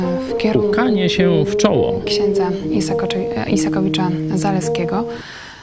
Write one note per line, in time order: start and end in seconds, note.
0.02 0.29 C4
0.29 0.55 A#3
0.55 1.13 G#3
1.17 1.46 G3
1.46 1.72 G#3
1.72 2.01 A#3
2.04 2.31 G#3
2.31 2.60 G3
2.61 2.88 D#3
2.88 3.45 A#3
3.46 4.62 D#3
4.62 5.19 A#3